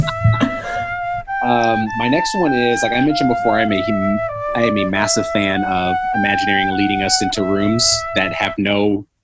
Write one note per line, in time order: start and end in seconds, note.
0.01 0.62 E5
0.62 1.23 F5
1.26 1.85 G5
1.85 2.45 A5
2.45 3.06 G5
3.08 3.68 F5
3.68 4.28 E5
4.28 4.90 D5
4.92 5.53 E5
5.53 6.13 F#5
6.13 6.71 G5
6.71 7.32 F#5
7.34 8.56 E5